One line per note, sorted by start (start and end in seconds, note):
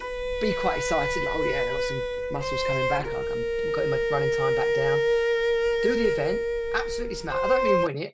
0.00 2.41 B4
2.41 3.01 C5
3.04 7.29 A#4
7.30 7.87 C5